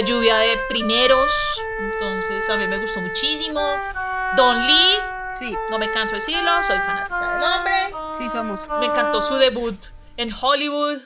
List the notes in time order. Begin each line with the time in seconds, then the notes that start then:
0.00 C5
0.79 D5
1.56 A4
3.55 G4
3.93 F#4
5.51 A4
6.32 G4
7.09 F4
7.92 D#4
8.67 D4